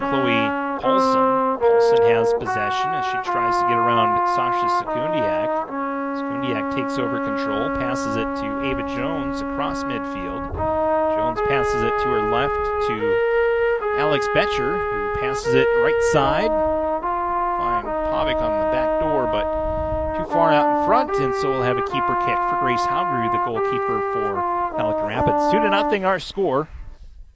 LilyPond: \new Staff \with { instrumentName = "trombone" } { \time 4/4 \tempo 4 = 74 cis'4 c'4 ais4 fis'4 | f'2 dis'4 cis'4~ | cis'1~ | cis'4 dis'4 gis'2 |
ais'4 gis'2 ais'4 | dis'4 f'4 dis'2~ | dis'4 d'4 g'4 f'4~ | f'4 g'4 f'8 dis'8 d'4 | }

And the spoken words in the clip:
Chloe Paulson. Paulson has possession as she tries to get around Sasha Sekundiak. Sekundiak takes over control, passes it to Ava Jones across midfield. Jones passes it to her left to Alex Betcher, who passes it right side. Find Pavic on the back door, but too far out in front, and so we'll have a keeper kick for Grace Haugrud, the goalkeeper for Pelican Rapids. Two to nothing, our score.